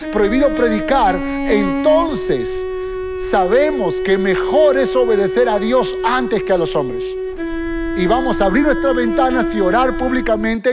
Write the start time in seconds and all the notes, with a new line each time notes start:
0.00 D#4
1.04 C#4
2.08 F#4
7.37 E4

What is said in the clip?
prohibido predicar, entonces sabemos que mejor es obedecer a Dios antes que a los hombres y vamos a abrir nuestras ventanas y orar públicamente